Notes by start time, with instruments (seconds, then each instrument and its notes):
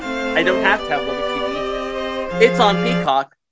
0.00 cello A3, viola C4, violin C5 F5
0.43 violin D#5
0.76 cello B3, viola G4, violin D5
1.51 cello C4, violin D#5
1.93 violin C5
2.30 cello F3, viola G#4, violin F5
2.69 violin D5